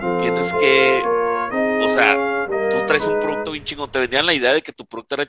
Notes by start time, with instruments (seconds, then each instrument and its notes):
0.00 tuba F3, trombone C4, horn A4, trumpet F5
0.51 tuba A3, trombone F4, horn C5
1.01 tuba A#3, horn A#4, trumpet C#5
1.50 tuba C4, trombone D#4, horn G#4, trumpet D#5
1.98 trombone C#4, tuba C#4, trumpet F5
2.46 tuba G3, trombone A#3, horn A#4, trumpet D#5
2.88 trumpet C#5
2.98 tuba G#3, trombone D#4, horn G#4, trumpet B4